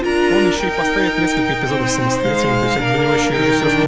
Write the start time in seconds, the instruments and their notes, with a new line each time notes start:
0.00 cello D4, viola F4, violin A#4 A#5
0.58 cello D#4, viola D#4, violin G5
1.66 cello C4, violin C5
2.22 cello G#3, violin F5
2.78 cello A#3, viola D4, violin A#4
3.31 cello D#3, viola D#4, violin G5
3.61 viola D4